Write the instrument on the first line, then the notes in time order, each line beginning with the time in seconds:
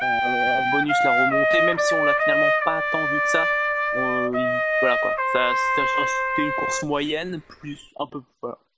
trumpet
0.00 G5
0.88 F5
1.31 D#5
1.76 D5
2.19 D#5
2.60 D5
4.33 D#5
5.17 C5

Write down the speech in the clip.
En, bonus la remontée, même si on l'a finalement pas tant vu que ça. voilà quoi. C'était une course moyenne, plus un peu, voilà,